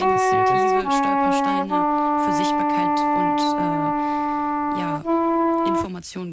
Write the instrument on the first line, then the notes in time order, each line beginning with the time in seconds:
saxophone
0.00 F#4
0.81 C#4
1.66 D4
5.01 E4